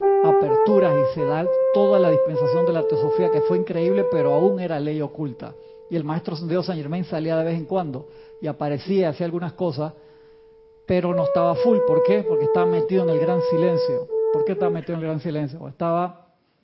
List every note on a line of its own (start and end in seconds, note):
0.01 0.47 G4
0.47 0.68 A4
0.68 1.14 C5
1.16 1.39 B4
1.42 2.32 C5
2.32 2.76 B4
2.76 3.68 A4
3.72 4.61 B4
4.61 11.07 A4
11.09 11.54 C#5
11.54 12.23 B4
12.23 12.91 A4
12.91 14.07 B4
14.08 14.54 A4
14.54 14.78 G#4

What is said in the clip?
aperturas y se da toda la dispensación de la teosofía que fue increíble, pero aún era ley oculta. Y el maestro Dios San Germain salía de vez en cuando y aparecía, hacía algunas cosas, pero no estaba full. ¿Por qué? Porque estaba metido en el gran silencio. ¿Por qué estaba metido en el gran silencio? estaba